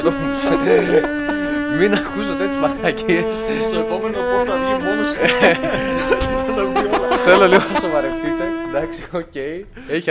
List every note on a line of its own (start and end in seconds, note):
0.00 0.67 C#4
0.67 2.05 D4
2.08 2.76 C#4
2.76 4.13 A3
4.13 4.47 B3
4.47 4.80 C4
4.80 5.15 D4
5.17 5.51 B3
5.51 6.89 C4
6.89 7.57 B3
7.57 8.95 E4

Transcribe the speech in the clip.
δρόμους. Μην ακούσω τέτοιες μαλακίες. Στο επόμενο podcast θα βγει μόνος θα τα πει όλα. Θέλω λίγο να σοβαρευτείτε. Εντάξει, οκ. Έχει